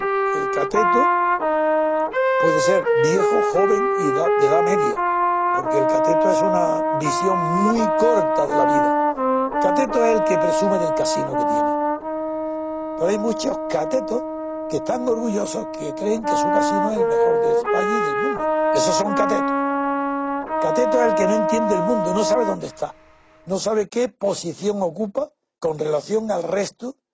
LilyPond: \new Staff \with { instrumentName = "trombone" } { \time 4/4 \tempo 4 = 85 g'4 f'4 dis'4 c''4 | ais'8 gis'8 g'4 gis'4 f'4 | dis'2 f'4 dis'4 | d'4 c'8 d'8 dis'2 |
d'4 dis'2.~ | dis'2. d'4 | ais4 gis'4 dis'4 cis'4~ | cis'4 dis'2. | }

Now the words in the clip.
el cateto puede ser viejo, joven y de edad media, porque el cateto es una visión muy corta de la vida. Cateto es el que presume del casino que tiene. Pero hay muchos catetos que están orgullosos que creen que su casino es el mejor de España y del mundo. Esos son catetos. Cateto es el que no entiende el mundo, no sabe dónde está, no sabe qué posición ocupa con relación al resto